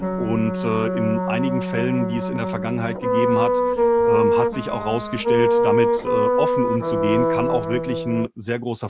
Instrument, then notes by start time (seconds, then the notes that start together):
bassoon
0.00 F#3
3.00 B3
3.75 A#3
4.51 G#3
5.23 A#3
6.04 B3
6.79 E3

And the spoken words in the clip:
und äh, in einigen Fällen, die es in der Vergangenheit gegeben hat, ähm, hat sich auch herausgestellt, damit äh, offen umzugehen, kann auch wirklich ein sehr großer